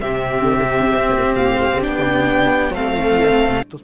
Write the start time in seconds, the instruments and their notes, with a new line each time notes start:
0.00 cello C3, viola C4, violin G4 E5
0.95 cello C4
1.35 violin F5
1.80 cello B3, viola D4, violin G5
2.72 cello A3, viola C4, violin A4 F5